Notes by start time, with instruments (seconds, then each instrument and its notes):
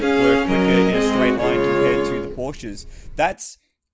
0.00 cello C#4, viola C#4, violin G#4 F5
0.47 cello F#3, violin A#4 D#5
0.91 cello G#3, viola C4, violin G#4
1.17 violin F#4
1.37 cello C#3, viola G#3, violin F4 C#5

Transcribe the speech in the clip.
were quicker in a straight line compared to the Porsches. That's